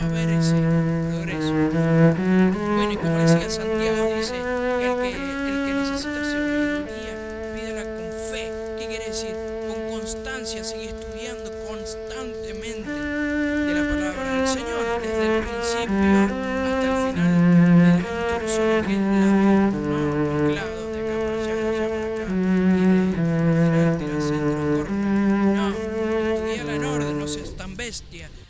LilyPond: \new Staff \with { instrumentName = "cello" } { \time 4/4 \tempo 4 = 70 e4. dis8 e8 fis8 gis8 e8 | a4 b4 cis'4 d'4 | a1~ | a2. d'4~ |
d'8 c'8 ais8 a8 ais8 g8 c'4 | f4 ais8 a8 g4 d4 | a2 fis4 e4 | d4 g4 a4 d4 | }